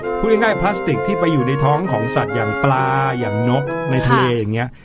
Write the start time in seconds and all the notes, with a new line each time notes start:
0.00 A3 C4 F4 F5
0.22 G3 G4
0.48 F3 A4
0.71 G3 A#4
0.91 A3 F4 C5
1.36 A#3 A#4 C#5
1.84 C4 D#4 G#4 D#5
2.27 C#4 F5
2.73 F#3 A#4 F#5
3.18 B3 D#4 B4
3.65 E3 E4 G#5
3.88 D#4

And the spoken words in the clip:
พูดง่ายๆพลาสติกที่ไปอยู่ในท้องของสัตว์อย่างปลาอย่างนกในทะเลค่ะอย่างเงี้ย